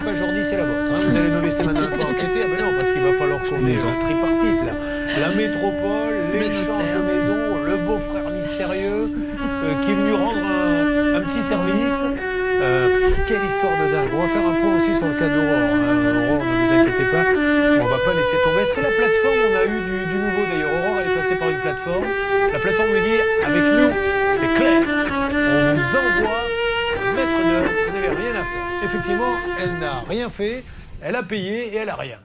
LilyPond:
\new Staff \with { instrumentName = "cello" } { \time 4/4 \tempo 4 = 64 d'2 fis'2 | e'4 d'2.~ | d'2 cis'4 d'4 | cis'4 fis'4 g'4 e'4 |
d'4. e'8 fis'8 d'8 b'4 | a'4 fis'2~ fis'8 g'8 | a'4 d'8 g'8 e'8 d'16 cis'16 d'8 f'8 | ais'8. g'16 e'8 a'16 g'16 f'2 | }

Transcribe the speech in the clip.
pas, Jordi, c'est la vôtre. hein. Vous allez nous laisser maintenant un peu enquêter. Ah ben non, parce qu'il va falloir qu'on ait le tripartite, là. La métropole, l'échange notaire. maison, le beau-frère mystérieux euh, qui est venu rendre un, un petit service. Euh, quelle histoire de dingue. On va faire un point aussi sur le cas d'Aurore. hein. Aurore, ne vous inquiétez pas, on va pas laisser tomber. Est-ce que la plateforme, on a eu du, du nouveau d'ailleurs? Aurore, elle est passée par une plateforme. La plateforme lui dit, avec nous, c'est clair. On vous envoie un maître d'œuvre, vous n'avez rien à faire. Effectivement, elle n'a rien fait, elle a payé et elle a rien.